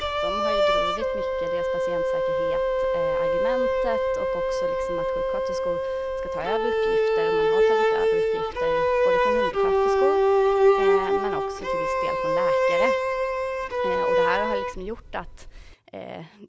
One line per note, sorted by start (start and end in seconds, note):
0.00 1.00 D5
1.00 6.43 C5
6.45 8.52 A4
8.55 9.53 B4
9.53 11.60 G4
11.62 13.69 C5
13.70 14.74 B4